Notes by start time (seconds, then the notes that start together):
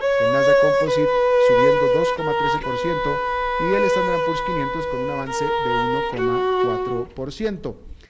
0.00 C#5
0.87 B4
2.17 A#4
2.62 B4
5.25 A#4
6.17 F#4